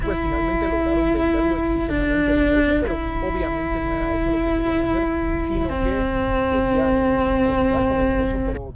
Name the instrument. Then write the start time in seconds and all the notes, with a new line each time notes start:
cello
0.02 E4
1.89 D4
2.87 E4
5.69 C4